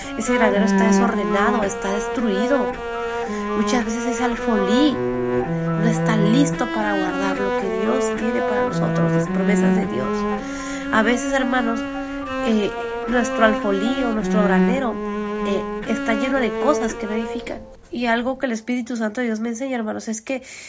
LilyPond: \new Staff \with { instrumentName = "cello" } { \time 4/4 \tempo 4 = 110 cis'8 b8 g4 gis4 ais4 | b4 ais4 gis4 ais4 | b4 b,4 e2 | e'8 dis'8 cis'8 b8 a4 b4 |
e4 fis4 gis4 cis'4~ | cis'2~ cis'8 c'8 ais4 | c'4 cis'4 fis4 gis4~ | gis4 cis'4 a4 ais4 | }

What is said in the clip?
ese granero está desordenado, está destruido. Muchas veces ese alfolí no está listo para guardar lo que Dios tiene para nosotros, las promesas de Dios. A veces, hermanos, eh, nuestro alfolí o nuestro granero eh, está lleno de cosas que no edifican. Y algo que el Espíritu Santo de Dios me enseña, hermanos, es que